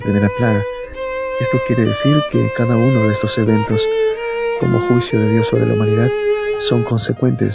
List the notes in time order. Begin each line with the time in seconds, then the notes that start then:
0.00 B4
0.94 C5
1.85 D5
2.32 C5
3.46 A#4
3.71 A4
4.16 A#4
4.61 F4
5.08 A#4
5.54 G#4